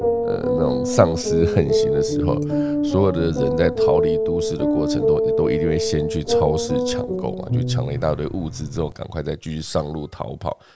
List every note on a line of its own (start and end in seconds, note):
0.00 0.42 A#3
0.42 1.23 B3
1.23 1.65 G#3
1.67 2.08 A3
2.08 2.48 D3
2.48 2.89 D4
2.89 3.30 C#4
3.35 3.75 B3
3.75 4.58 A3
4.59 4.98 D4
4.98 6.23 A3
6.28 6.68 A#3
6.68 7.07 B3
7.07 7.49 F#3
7.49 7.91 B2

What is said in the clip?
呃，那种丧尸横行的时候，所有的人在逃离都市的过程都都一定会先去超市抢购嘛，就抢了一大堆物资之后，赶快再继续上路逃跑。